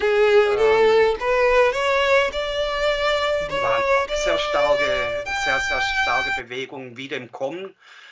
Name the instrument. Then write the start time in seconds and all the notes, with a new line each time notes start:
violin
0.00 G#4
0.57 A4
1.19 B4
1.72 C#5
2.32 D5
3.49 C#5
4.08 D5
5.25 G5